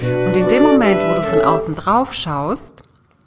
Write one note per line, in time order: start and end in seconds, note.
0.00 0.41 B2
0.00 1.22 D4
0.00 0.82 F#4
0.00 0.38 B4
0.38 0.60 B3
0.38 0.79 D5
0.60 0.81 A3
0.80 1.22 G3
0.80 1.23 B4
0.80 1.62 E5
1.22 1.68 A3
1.22 1.63 C#4
1.22 1.43 A4
1.43 1.63 G4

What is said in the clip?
Und in dem Moment, wo du von außen drauf schaust,